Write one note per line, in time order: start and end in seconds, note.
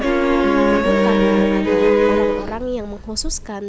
0.00 0.43 A#3
0.00 0.82 C#4
0.00 0.83 F4
0.00 1.62 C#5
0.43 0.83 G#3
0.83 1.65 G3
0.83 2.48 D#4
0.83 1.63 A#4
1.63 2.46 G#3
1.63 2.44 G#4
1.63 2.45 B4